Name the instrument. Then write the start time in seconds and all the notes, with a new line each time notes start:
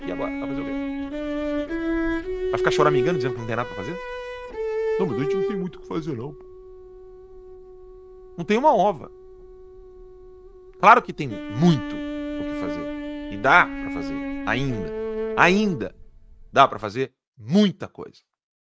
viola
0.00 C#4
1.11 D4
1.68 E4
2.23 F#4
3.38 B4
4.53 A4
5.08 G4
5.64 F#4
11.29 D4
13.56 C#4
14.68 A3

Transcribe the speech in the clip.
E agora? Vai fazer o quê? Vai ficar choramingando dizendo que não tem nada pra fazer? Não, mas a gente não tem muito o que fazer, não. Pô. Não tem uma ova. Claro que tem muito o que fazer. E dá para fazer. Ainda. Ainda dá para fazer muita coisa.